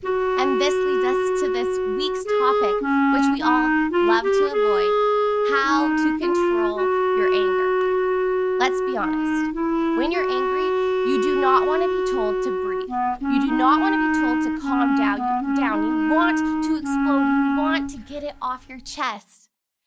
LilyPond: \new Staff \with { instrumentName = "clarinet" } { \time 4/4 \tempo 4 = 107 fis'1 | gis'4 cis'4 dis'4 f'8 g'8 | gis'2 dis'4 f'4 | fis'1 |
dis'4 e'4 fis'2~ | fis'2. b8 cis'8 | dis'2 cis'4 b8 cis'8 | dis'2 cis'2 | }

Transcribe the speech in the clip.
And this leads us to this week's topic, which we all love to avoid how to control your anger. Let's be honest. When you're angry, you do not want to be told to breathe. You do not want to be told to calm down. You, down. you want to explode. You want to get it off your chest.